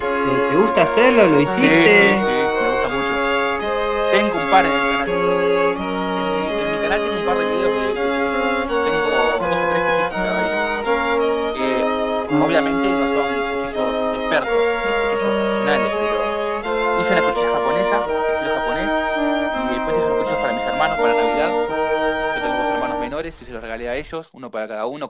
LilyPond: <<
  \new Staff \with { instrumentName = "violin" } { \time 4/4 \tempo 4 = 83 cis''2. fis''4 | f''4 dis''4 f''4 cis''4 | dis''2. f''4 | fis''4 gis''4 fis''4 f''8 dis''8~ |
dis''4 f''2 dis''4 | f''4 dis''2 f''4 | d''4 g''2. | f''2 g''2 | }
  \new Staff \with { instrumentName = "violin" } { \time 4/4 gis'4 ais'2~ ais'8 c''8 | cis''4 c''4 cis''4 gis'4 | ais'4 gis'2. | cis''4 b'4 ais'2 |
gis'1 | cis''2. c''4 | ais'2. c''4~ | c''4 ais'2. | }
  \new Staff \with { instrumentName = "trombone" } { \time 4/4 f'2 fis'2 | gis'2. cis'4~ | cis'2 c'4 cis'4~ | cis'8 dis'8 f'4 dis'4 cis'4 |
dis'4 cis'2 dis'4 | ais'2 gis'4 f'4~ | f'4 dis'2.~ | dis'4 d'4 dis'4 d'4 | }
  \new Staff \with { instrumentName = "bassoon" } { \time 4/4 cis'4 ais4 fis8 f8 dis4 | cis4 gis4 cis'4 f4 | fis4 gis2 cis'8 c'8 | ais4 f4 fis8 gis8 ais4 |
c'4 cis'2 c'4 | ais8 gis8 g4 gis4 a4 | ais4 dis4 dis'8 d'8 c'8 ais8 | gis4 ais4 dis2 | }
>>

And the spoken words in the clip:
Eh, ¿Te gusta hacerlo? ¿Lo hiciste? Sí, sí, sí, me gusta mucho. Tengo un par en el canal mío. En mi, en mi canal tengo un par de videos de, de cuchillos. Tengo dos o tres cuchillos ya hechos. Eh, Mm. obviamente no son cuchillos expertos, eh, cuchillos profesionales, pero hice una cuchilla japonesa, estilo japonés, y después hice unos cuchillos para mis hermanos, para Navidad. Yo tengo dos hermanos menores y se los regalé a ellos, uno para cada uno